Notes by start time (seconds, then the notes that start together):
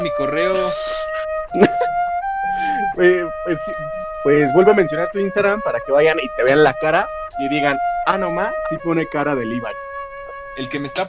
0.00 D5
0.73 D#5
1.49 F5
2.21 G5
2.95 D#5
4.39 F5
4.75 D#5
5.14 C#5
5.83 D#5
7.32 F5
8.04 D#5
8.78 C#5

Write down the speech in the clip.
mi correo. pues, pues, pues vuelvo a mencionar tu Instagram para que vayan y te vean la cara y digan, ah, nomás, sí pone cara de Levi. El que me está